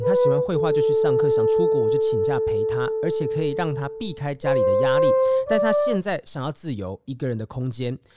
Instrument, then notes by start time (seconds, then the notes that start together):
horn
0.00 B4
0.52 A4
4.43 C5
5.46 D5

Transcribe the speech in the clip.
他喜欢绘画就去上课，想出国我就请假陪他，而且可以让他避开家里的压力。但是他现在想要自由，一个人的空间。